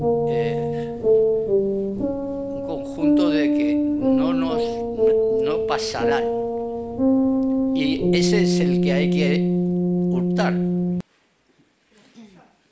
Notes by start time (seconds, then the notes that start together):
0.00 A#3
1.02 A3
1.47 G3
1.99 C#4
2.99 D4
4.00 C4
4.49 A#3
4.96 A3
5.98 A#3
6.97 C4
8.01 F3